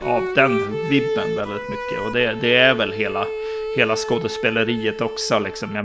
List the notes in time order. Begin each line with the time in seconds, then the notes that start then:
0.01 F#4
0.36 G4
0.70 A4
1.44 B4
2.17 A4